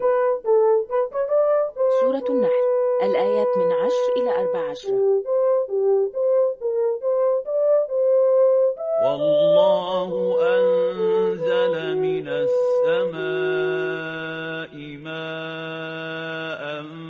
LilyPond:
\new Staff \with { instrumentName = "horn" } { \time 4/4 \tempo 4 = 137 b'4 a'4 b'8 cis''8 d''4 | c''4 b'2.~ | b'2. g'4 | c''4 g'4 c''4 ais'4 |
c''4 d''4 c''2 | e''4 d''4. cis''8 b'4~ | b'4 a'4 b'4 fis'4 | b'2 fis'2 | }